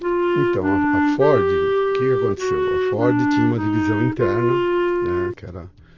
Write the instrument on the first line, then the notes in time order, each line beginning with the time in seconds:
clarinet
0.00 F4
0.59 D4
1.17 G4
2.37 F#4
2.96 D4
3.54 D#4
4.17 F4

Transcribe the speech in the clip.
Então, a, a Ford, o que, que aconteceu? A Ford tinha uma divisão interna, né, que era...